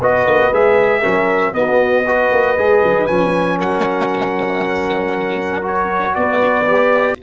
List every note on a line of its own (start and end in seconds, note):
0.00 0.25 B3
0.00 0.53 F#4
0.00 1.01 B4
0.00 0.53 D#5
0.25 0.51 A#3
0.52 1.03 G#3
0.52 1.01 G#4
0.52 1.53 E5
1.01 1.53 F#3
1.01 1.52 C#4
1.01 1.52 A#4
1.53 2.04 B3
1.53 2.30 B3
1.53 2.05 F#4
1.53 3.06 D#5
2.05 2.57 F#4
2.05 3.57 B4
2.31 2.57 A#3
2.57 2.82 G#3
2.57 3.07 G#4
2.82 3.08 F#3
3.06 3.60 F3
3.06 5.62 C#4
3.06 3.57 G#5
3.57 6.16 F#3
3.57 6.14 A#4
3.57 5.65 F#5
5.62 6.64 F#4
5.62 6.14 C#5
6.14 7.15 B3
6.14 7.15 B4
6.14 7.15 D5
6.67 7.15 G4